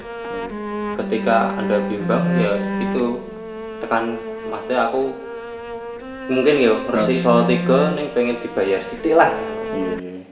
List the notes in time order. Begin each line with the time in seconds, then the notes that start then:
0.00 A#3
0.50 G#3
0.98 G3
1.99 F3
2.48 G3
3.00 A3
5.00 A#3
6.00 C4
6.99 F3
7.98 A#3
8.99 A3